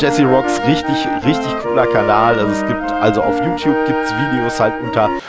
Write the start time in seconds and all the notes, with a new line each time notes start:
0.00 A#3 D4 A#4 F5
0.20 C4 D#4
0.41 D4 F4
0.60 A#3 D4
0.81 D#4 G5
1.01 D4
1.21 A3 C4 C5 F5
1.42 D#5
1.60 A#3 F4 A#4 D5
2.00 G#3
2.37 G3 D#4 D#5
2.79 G#3 C5 F5
3.20 A#3 D4 A#4
3.61 D#3 D#4 G5
4.38 D#4
4.81 C#4 A#5
4.92 D#4
5.01 C#4 F4